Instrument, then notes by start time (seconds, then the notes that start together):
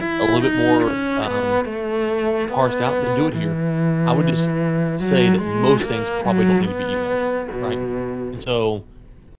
cello
0.00 E4
0.40 D#4
0.83 C#4
1.25 B3
1.65 A3
2.48 B3
3.34 E3
4.99 F#3
5.38 G#3
5.83 A#3
6.24 F#3
6.64 B3
7.51 B2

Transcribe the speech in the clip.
a little bit more um, parsed out, then do it here. I would just say that most things probably don't need to be emailed, right? And so